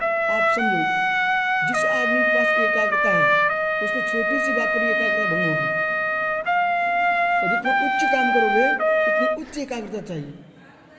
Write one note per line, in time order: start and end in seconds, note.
0.00 0.58 E5
0.58 1.73 F#5
1.73 2.90 D#5
2.90 3.49 D5
3.49 6.43 D#5
6.45 7.63 F5
7.63 8.79 G5
8.79 9.38 D#5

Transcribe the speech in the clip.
आप समझो, जिस आदमी के पास एकाग्रता है, उसको छोटी सी बात पर एकाग्रता भंग होगी। और जितना उच्च काम करोगे, उतनी उच्च एकाग्रता चाहिए।